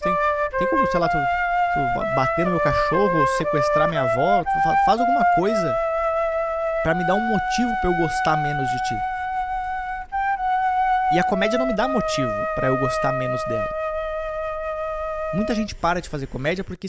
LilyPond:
\new Staff \with { instrumentName = "flute" } { \time 4/4 \tempo 4 = 122 d''4 c''4 f''2 | e''4 d''4 c''4 d''4 | e''8 f''8 g''4 f''4 e''4~ | e''2 fis''2~ |
fis''1~ | fis''8 g''8 fis''2 e''4 | dis''1~ | dis''1 | }